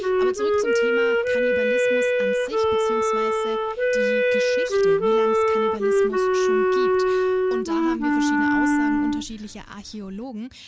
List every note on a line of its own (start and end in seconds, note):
0.00 0.31 F#4
0.35 0.63 G#4
0.63 1.24 A#4
1.24 2.49 B4
2.50 3.75 A4
3.76 4.70 B4
4.70 4.99 G4
4.99 5.77 A4
5.79 6.10 G4
6.10 7.64 F#4
7.64 7.96 E4
7.99 9.24 D4